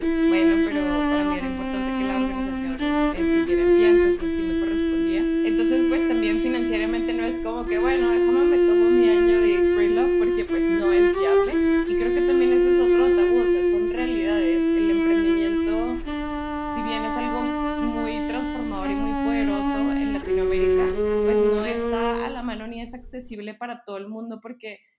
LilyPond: \new Staff \with { instrumentName = "viola" } { \time 4/4 \tempo 4 = 86 e'4 d'4 c'2 | d'8 e'8 f'4 e'2~ | e'2. f'4~ | f'2. e'8 f'8 |
g'8 e'8 f'2. | e'2. d'4~ | d'2. cis'4~ | cis'4 fis4 gis4 ais4 | }